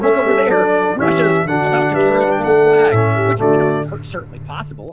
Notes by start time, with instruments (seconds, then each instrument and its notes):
0.00 tuba A3, trombone C#4, horn A4, trumpet E5
0.24 tuba G3
0.48 tuba F#3, trombone D4, trumpet D5
0.98 tuba E3, trombone C#4, horn G4, trumpet E5
1.44 tuba D3, trombone D4, horn F#4, trumpet F#5
1.93 tuba G3, horn B4, trumpet E5
2.20 trumpet F#5
2.31 trumpet G5
2.43 tuba A3, horn A4, trumpet F#5
2.91 tuba A2, trombone C#4, trumpet E5
3.15 horn G4
3.37 tuba D3, trombone A3, horn F#4, trumpet D5